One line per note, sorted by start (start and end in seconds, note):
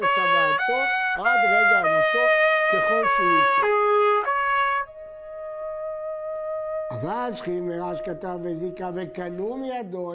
0.01 0.58 C#5
0.58 1.18 F#5
1.24 1.83 F5
1.83 3.02 D#5
3.02 3.62 C#5
3.62 4.23 G#4
4.25 4.85 C#5
4.85 9.70 D#5